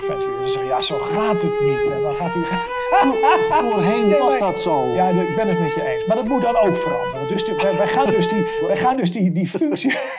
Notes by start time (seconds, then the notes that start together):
0.00 G4
0.89 G#4
2.23 A#4
2.68 B4
3.11 A4
3.53 G#4
4.47 A4
6.27 B4
7.14 A4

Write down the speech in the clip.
ventileert. Dan zeg je, ja, zo gaat het niet. En dan gaat hij. Voorheen Nee, was maar- dat zo. Ja, ik ben het met je eens. Maar dat moet dan ook veranderen. Dus die- wij, wij gaan dus, die, wij gaan dus die, die functie.